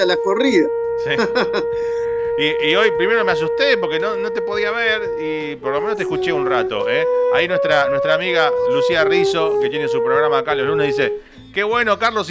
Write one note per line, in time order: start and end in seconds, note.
0.00 5.62 A#4
5.62 5.97 G#4
5.97 6.72 F#4
6.73 7.47 B4
7.47 8.22 C#5
8.24 8.99 B4
8.99 9.35 G4
9.35 9.72 G#4
9.72 10.46 A#4
10.46 11.21 G#4